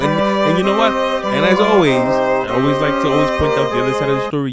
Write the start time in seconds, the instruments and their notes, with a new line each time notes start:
0.00 bassoon G3, trombone G4, saxophone B4, violin D5
0.61 bassoon C4, saxophone C5, violin D#5
1.22 bassoon G3, saxophone B4, violin D5
1.54 trombone F4
1.85 bassoon C3, trombone D#4, saxophone G4, violin C5
2.45 bassoon C4, trombone G4, saxophone C5, violin D#5
2.79 bassoon C#4
3.10 bassoon C4
3.38 bassoon A#3
3.70 bassoon G#3, trombone G#4